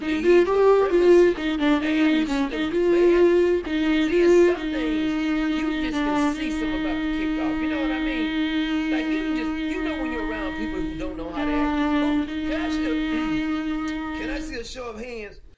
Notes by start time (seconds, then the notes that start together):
0.01 D#4
0.23 F4
0.45 G4
0.89 F4
1.36 D#4
1.58 D4
1.80 D#4
2.26 C#4
2.52 D#4
2.71 F4
3.65 D#4
4.10 F4
4.56 D#4
5.92 D4
6.34 D#4
11.35 D4
12.27 D#4